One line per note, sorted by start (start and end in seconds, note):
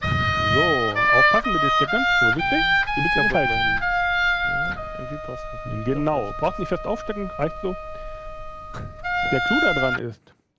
0.01 0.94 D#5
0.94 1.42 D5
1.43 1.87 D#5
1.87 2.35 F5
2.38 2.85 G5
2.86 3.33 G#5
3.33 3.81 G5
3.81 4.76 F5
4.76 9.03 D#5
9.03 9.98 F5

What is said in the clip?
So, aufpassen mit den Steckern, vorsichtig. Du bist falschen. machen. Ja, irgendwie passt das nicht. Genau. Brauchst nicht fest aufstecken, reicht so. Der Clou daran ist,